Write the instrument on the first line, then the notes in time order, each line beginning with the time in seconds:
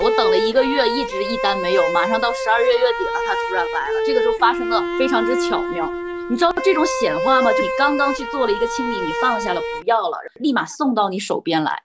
violin
0.00 A4
0.57 A#4
1.09 C5
2.72 A#4
3.85 A4
4.39 F4
6.57 C5
8.18 A#4